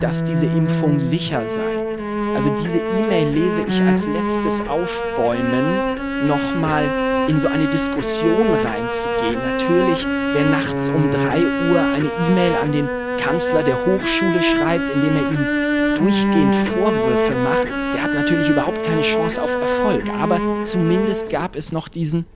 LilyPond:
\new Staff \with { instrumentName = "cello" } { \time 4/4 \tempo 4 = 90 e2 a4 gis4 | a4 gis8 fis8 gis4 ais4 | c'4 cis'4 c'4 cis'4 | a4 ais4 c'4 cis'4 |
cis4 cis'4 ais4 b4~ | b4 e'4 cis'4 d'4 | g4 a4 b8 cis'8 d'4 | a4 b4 gis4 a4 | }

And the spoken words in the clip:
dass diese Impfung sicher sei? Also diese E-Mail lese ich als letztes Aufbäumen nochmal in so eine Diskussion reinzugehen. Natürlich, wer nachts um drei Uhr eine E-Mail an den Kanzler der Hochschule schreibt, indem er ihm durchgehend Vorwürfe macht, der hat natürlich überhaupt keine Chance auf Erfolg. Aber zumindest gab es noch diesen